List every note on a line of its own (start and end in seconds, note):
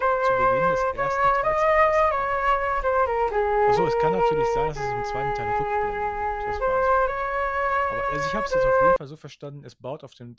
0.00 0.94 C5
0.96 1.43 C#5
1.43 2.11 D#5
2.11 2.82 C#5
2.82 3.06 C5
3.06 3.29 A#4
3.31 3.76 G#4
3.76 4.70 A#4
4.75 6.60 G#4
6.60 7.07 C5
7.07 8.49 C#5
8.50 8.96 C5